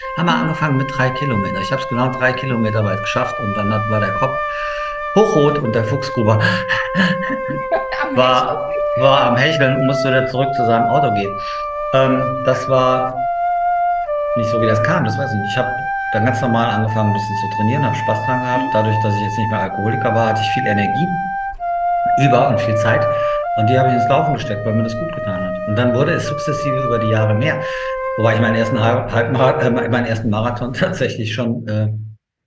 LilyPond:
\new Staff \with { instrumentName = "flute" } { \time 4/4 \tempo 4 = 64 c''2. d''4~ | d''2 c''2~ | c''4 d''4 e''4 f''4 | d''2 f''4 d''4 |
g''2 a''2~ | a''4 g''2 f''4 | d''4 f''4 dis''2 | d''4 c''2 ais'4 | }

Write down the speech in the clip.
haben wir angefangen mit drei Kilometer. Ich habe es genau drei Kilometer weit geschafft und dann war der Kopf hochrot und der Fuchsgruber war, war am Hecheln und musste wieder zurück zu seinem Auto gehen. Ähm, das war nicht so, wie das kam. Das weiß ich nicht. Ich habe dann ganz normal angefangen, ein bisschen zu trainieren, habe Spaß dran gehabt. Mhm. Dadurch, dass ich jetzt nicht mehr Alkoholiker war, hatte ich viel Energie über und viel Zeit. Und die habe ich ins Laufen gesteckt, weil mir das gut getan hat. Und dann wurde es sukzessive über die Jahre mehr. Wobei ich meinen ersten, Halbmarathon, äh, meinen ersten Marathon tatsächlich schon äh,